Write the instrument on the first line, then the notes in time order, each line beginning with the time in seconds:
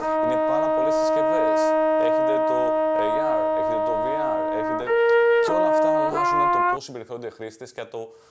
trombone
0.00 D#4
4.86 A#4
5.48 D#4
6.13 F4